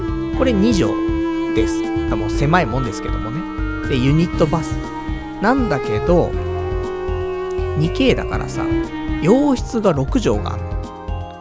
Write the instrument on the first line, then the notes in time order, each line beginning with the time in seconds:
viola
0.00 E4
2.73 D#4
5.45 G#4
6.13 F#4
8.54 E4
8.87 D#4